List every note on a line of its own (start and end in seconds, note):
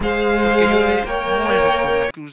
0.00 1.02 G#3
0.00 1.06 G#4
0.00 1.07 C5
0.00 1.05 F5
1.05 2.10 A#3
1.05 2.11 A#4
1.05 2.11 C#5
1.05 2.10 G5